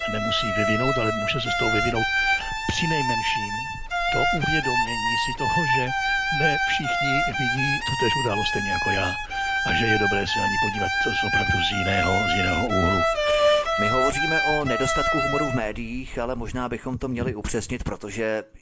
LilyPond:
\new Staff \with { instrumentName = "violin" } { \time 4/4 \tempo 4 = 123 e''2. f''4 | g''4 a''2. | f''4 g''8 a''8 ais''4 a''4 | g''2 f''4 g''8 gis''8 |
ais''4 gis''2 g''4~ | g''4 a''4 g''2 | f''2 e''4 d''4 | e''4 g''4 e''2 | }